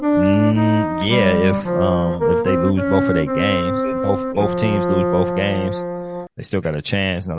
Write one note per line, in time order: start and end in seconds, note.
0.00 0.54 D4
0.54 1.08 D#4
1.08 1.63 G3
1.63 2.18 F3
2.18 2.44 A#3
2.44 2.71 C4
2.76 3.25 C#4
3.25 4.34 C4
4.37 6.27 F3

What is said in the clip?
Mm, yeah, if um if they lose both of their games, both both teams lose both games, they still got a chance, and the.